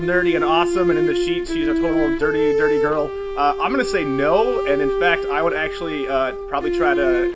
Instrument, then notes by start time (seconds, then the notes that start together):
viola
0.00 F4
1.48 E4
2.20 A4
2.95 G4
6.60 F4